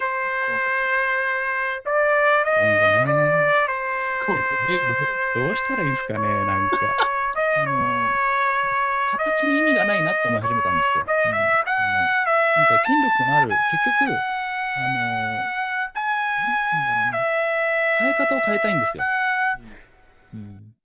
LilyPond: \new Staff \with { instrumentName = "trumpet" } { \time 4/4 \tempo 4 = 98 c''2. d''4 | dis''4 d''4 c''2~ | c''2 cis''2 | dis''8 cis''2~ cis''8 dis''4~ |
dis''4 cis''4 dis''8 e''8 fis''4 | e''4 a''4 gis''4 fis''4~ | fis''2 gis''2 | e''2. fis''4 | }